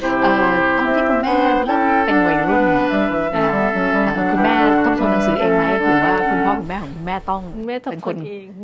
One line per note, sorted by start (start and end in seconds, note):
0.00 0.83 C3
0.00 1.24 E4
0.00 1.24 G4
0.00 0.83 C5
0.84 1.25 C4
0.84 1.22 E5
1.22 1.66 B3
1.22 1.64 D4
1.22 1.65 C5
1.22 1.64 F#5
1.64 2.07 C#4
1.64 2.05 E4
1.64 2.47 A4
1.64 2.07 G5
2.07 2.47 D4
2.07 3.30 D4
2.07 2.88 F#5
2.47 2.89 B3
2.47 3.30 B4
2.88 3.09 G3
2.88 4.12 E5
3.09 3.30 E3
3.30 3.51 A3
3.30 3.50 C#4
3.30 4.36 A4
3.51 3.71 G3
3.51 3.71 B3
3.71 3.92 F#3
3.71 4.13 C#4
3.92 4.13 G3
4.13 4.35 F#3
4.13 5.37 D4
4.13 4.96 F#5
4.35 4.55 E3
4.35 4.56 G4
4.57 4.98 D3
4.57 4.76 A4
4.76 4.96 F#4
4.96 5.38 G3
4.96 5.37 B4
4.96 5.80 E5
5.37 5.77 A3
5.37 5.78 C#4
5.37 6.63 A4
5.77 6.59 D3
5.77 6.21 D4
5.77 6.62 F#5
6.21 6.62 C#4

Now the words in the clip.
เอ่อตอนที่คุณแม่เริ่มเป็นวัยรุ่นเนี่ยนะคะเอ่อคุณแม่ทบทวนหนังสือเองไหม หรือว่าคุณพ่อคุณแม่ของคุณแม่ต้องคุณแม่ทบเป็นทควนนเอง